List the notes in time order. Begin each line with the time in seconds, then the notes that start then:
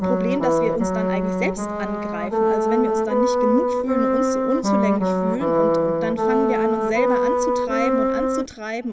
0.00 F#3
0.38 E3
0.79 F#3
1.56 G#3
2.30 A3
3.07 B3
3.86 C4
4.62 G3
4.99 F#3
5.38 E3
6.16 A3
6.93 B3
7.67 C4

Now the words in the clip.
Problem, dass wir uns dann eigentlich selbst angreifen. Also wenn wir uns dann nicht genug fühlen und uns unzulänglich fühlen und, und dann fangen wir an, uns selber anzutreiben und anzutreiben